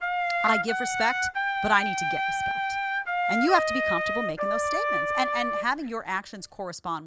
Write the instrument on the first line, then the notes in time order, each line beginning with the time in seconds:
trumpet
0.00 F5
0.67 F#5
1.34 G5
3.06 F5
3.47 D#5
4.38 D5